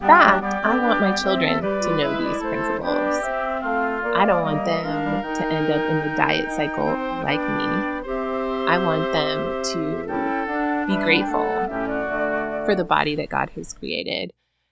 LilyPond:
<<
  \new Staff \with { instrumentName = "flute" } { \time 4/4 \tempo 4 = 149 g'4 d''2 e''4 | d''4 e''8 d''8 c''4 d''4 | e''4 f''4 d''4 dis''4 | f''4 g''2.~ |
g''1 | e''1~ | e''4 g''4 fis''4 e''8 fis''16 g''16 | fis''4 e''8 d''2~ d''8 | }
  \new Staff \with { instrumentName = "oboe" } { \time 4/4 d'4 g'2~ g'8 a'8 | b'2 a'4 g'4~ | g'4 f'2 ais'4~ | ais'1~ |
ais'4 c''4 d''2 | c''1~ | c''4 a'2 b'4 | a'4 g'8 fis'2~ fis'8 | }
  \new Staff \with { instrumentName = "clarinet" } { \time 4/4 b8 a8 b8 c'8 d'8 b8 c'4 | g'8 f'8 e'2 d'4 | c'2 ais2 | d'4 dis'2.~ |
dis'2 d'2 | g'1~ | g'4 e'4 d'2~ | d'8 b8 cis'4 a2 | }
  \new Staff \with { instrumentName = "bassoon" } { \time 4/4 g8 fis8 g8 a8 b8 g8 c'4 | g4 gis4 a4 b4 | c'4 a4 ais8 gis8 g4 | gis8 g8 dis2. |
dis'4 c'4 b2 | c'1~ | c'4 cis'4 d'4 g4 | a4 a,4 d2 | }
>>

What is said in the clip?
fact, I want my children to know these principles. I don't want them to end up in the diet cycle like me. I want them to be grateful for the body that God has created.